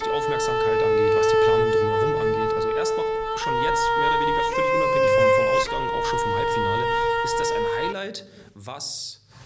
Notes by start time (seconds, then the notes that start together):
0.00 A4
3.40 A#4
4.52 C5
5.66 A#4